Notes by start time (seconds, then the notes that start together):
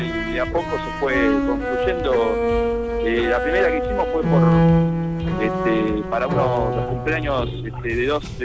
0.00 E4
0.57 D#4
1.08 C#4
1.60 B3
2.13 A#3
3.21 B3
4.23 E3
5.30 F#3
6.32 B2